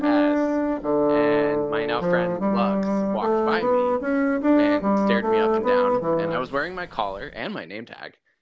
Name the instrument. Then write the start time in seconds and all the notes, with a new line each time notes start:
bassoon
0.00 D4
0.82 D3
2.00 F3
2.39 G3
3.20 A3
3.59 B3
4.01 C#4
4.41 D4
4.81 G3
5.21 A3
5.62 B3
6.00 E3